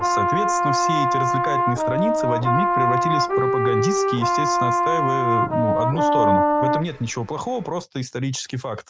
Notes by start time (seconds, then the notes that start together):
0.00 F4
1.76 D#4
2.44 F4
3.29 G4
4.20 F4
5.49 D#4
5.96 D4